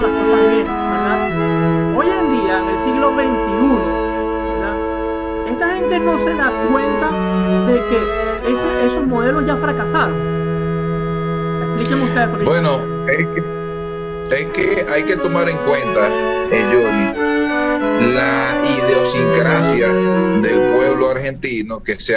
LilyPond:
<<
  \new Staff \with { instrumentName = "violin" } { \time 4/4 \tempo 4 = 91 a'4 e''2 cis''4~ | cis''1~ | cis''8. b'4 cis''4 dis''4 e''16~ | e''8. dis''4 e''2~ e''16~ |
e''1~ | e''1 | gis''16 a''8. gis''4 fis''4 e''4 | d''4 cis''8 d''16 e''16 cis''4 b'4 | }
  \new Staff \with { instrumentName = "saxophone" } { \time 4/4 e'4. fis'8 gis'4 a'4~ | a'1~ | a'8. b'4 a'2 b'16~ | b'1~ |
b'1~ | b'2. cis''4~ | cis''4 d''8 e''8 a'8 d''8 b'8 cis''8~ | cis''8 b'4 ais'16 gis'16 ais'4 fis'4 | }
  \new Staff \with { instrumentName = "clarinet" } { \time 4/4 cis'4 b4 e'2~ | e'1~ | e'2~ e'8. fis'4 gis'16~ | gis'8. fis'4 gis'2~ gis'16~ |
gis'1~ | gis'1 | fis'4. e'8 d'4. cis'8 | d'8 fis'8 g'8 cis'8 fis'8 e'8 dis'4 | }
  \new Staff \with { instrumentName = "cello" } { \time 4/4 a4 gis4 e4 a4~ | a1~ | a8. gis4 a8 gis8 fis4 gis16~ | gis16 a8 b4 e2~ e16~ |
e1~ | e2 e'8 dis'8 cis'8 b8 | a4 b8 cis'8 d'8 b8 gis8 ais8 | b4 e4 fis4 b,4 | }
>>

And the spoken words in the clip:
las cosas bien, ¿verdad? hoy en día, en el siglo XXI, ¿verdad? Esta gente no se da cuenta de que ese, esos modelos ya fracasaron. Explíquenme ustedes. Porque bueno, es que, es que hay que tomar en cuenta, eh, Johnny, la idiosincrasia del pueblo argentino que se